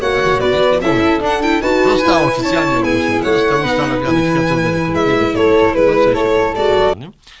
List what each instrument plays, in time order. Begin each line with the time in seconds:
0.00 tuba A#3, viola F#4, flute C#5, violin F#5
0.40 tuba B3, flute B4, violin D5
0.81 tuba C#4, viola E4, flute A4, violin E5
1.20 tuba D4, viola D4, violin F#5
1.42 viola E4, violin G5
1.61 tuba D#4, viola F#4, flute B4, violin A5
1.97 viola E4, violin G#5
2.05 tuba E4
2.42 tuba C#4, flute C#5, violin A5
2.82 tuba B3, flute G#4, violin G#5
3.21 tuba A3, flute C#5, violin F#5
3.62 tuba B3, viola D#4, flute B4
4.04 tuba E3, viola E4, violin G#5
4.93 tuba G#3, violin E5
5.34 tuba A3, flute A4, violin C#5
5.73 tuba G#3, flute B4, violin B4
6.13 tuba A3, flute A4, violin C#5
6.55 tuba G#3, viola F#4, violin D5
6.75 tuba F#3